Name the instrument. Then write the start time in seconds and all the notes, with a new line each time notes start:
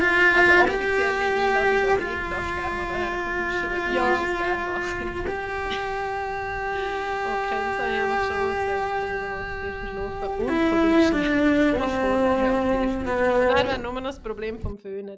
cello
0.00 F4
0.68 G4
1.99 F4
5.26 G4
10.48 E4
11.12 D4
11.77 C4
13.05 B3